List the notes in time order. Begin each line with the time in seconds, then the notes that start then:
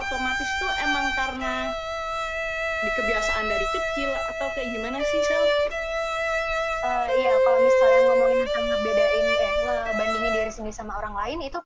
0.00 G5
1.40 E5
4.99 D5
5.70 E5
7.08 C5
8.45 D5
9.85 E5